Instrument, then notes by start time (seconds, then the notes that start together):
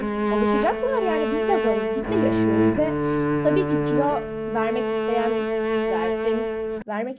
cello
0.00 G#3
0.66 A3
2.06 A2
2.75 D3
4.09 A3